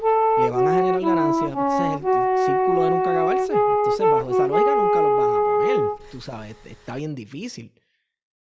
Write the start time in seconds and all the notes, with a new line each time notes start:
0.00 A4
0.50 F#4
0.99 E4
1.49 C#4
1.99 F#4
3.47 G#4
3.97 A4
4.26 F#4
4.49 G#4